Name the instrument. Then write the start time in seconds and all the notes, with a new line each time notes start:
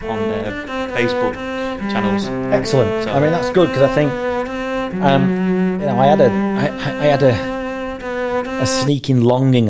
cello
0.01 A3
0.46 D4
0.67 C4
0.89 B3
1.34 C4
1.80 G3
2.22 C3
2.63 A3
3.10 B3
3.57 C4
4.01 B3
4.46 C4
4.91 F#3
5.79 G3
6.67 C4
8.00 B3
8.45 C4